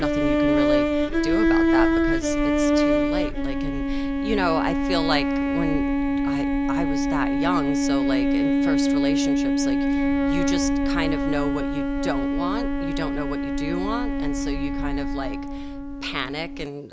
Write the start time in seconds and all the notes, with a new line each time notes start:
0.00 D4
1.12 E4
2.21 D4
3.33 C#4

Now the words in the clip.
nothing you can really do about that that because it's too late. Like, and you know, I feel like when I I was that young, so like in first relationships, like you just kind of know what you don't want, you don't know what you do want, and so you kind of like panic and